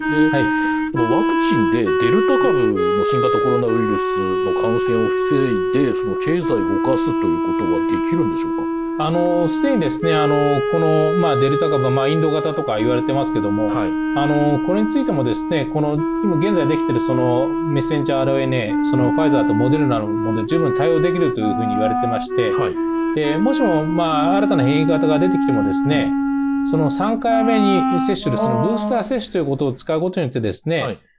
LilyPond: \new Staff \with { instrumentName = "clarinet" } { \time 4/4 \tempo 4 = 66 dis'4 e'4 fis'4 gis'4 | fis'2. e'4~ | e'2 dis'4 gis'4~ | gis'2 dis'2~ |
dis'4. e'2~ e'8~ | e'8 d'4. e'8 fis'4 b8~ | b8 fis'8 e'8 dis'4 cis'4.~ | cis'2 c'4 gis4 | }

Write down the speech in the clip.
で、はい、このワクチンでデルタ株の新型コロナウイルスの感染を防いで、その経済を動かすということはできるんでしょうか？あの、すでにですね、あの、この、まあ、デルタ株は、まあ、インド型とか言われてますけども、はい。あの、これについてもですね、この、今現在できているその、メッセンジャー RNA、その、ファイザーとモデルナのもので十分対応できるというふうに言われてまして、はい。で、もしも、まあ、新たな変異型が出てきてもですね、うん、その3回目に接種する、そのブースター接種ということを使うことによってですね、はい